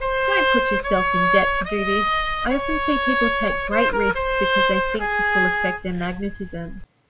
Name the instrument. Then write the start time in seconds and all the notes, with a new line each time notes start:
oboe
0.00 C5
0.83 C#5
1.64 D#5
2.49 C#5
3.71 C5
3.92 A#4
4.14 C5
4.99 G#4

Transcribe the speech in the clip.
Don't put yourself in debt to do this. I often see people take great risks because they think this will affect their magnetism.